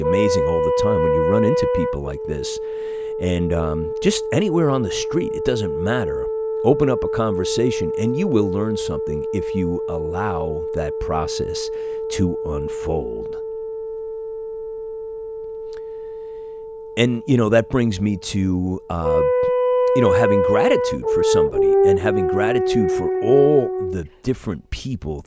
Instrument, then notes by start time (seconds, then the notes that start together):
horn
0.00 B4
2.03 A4
19.01 B4
21.02 A4
21.53 G4
22.00 F#4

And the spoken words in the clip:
amazing all the time when you run into people like this. And um, just anywhere on the street, it doesn't matter. Open up a conversation, and you will learn something if you allow that process to unfold. And, you know, that brings me to uh, you know, having gratitude for somebody and having gratitude for all the different people